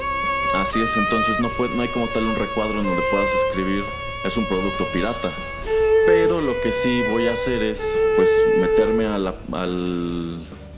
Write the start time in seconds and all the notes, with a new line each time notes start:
0.00 C#5
0.72 D#5
1.41 C#5
2.83 C5
3.53 C#5
5.66 A4
6.39 B4
7.78 A4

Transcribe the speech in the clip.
Así es, entonces no, puede, no hay como tal un recuadro en donde puedas escribir es un producto pirata. Pero lo que sí voy a hacer es pues meterme a la, al-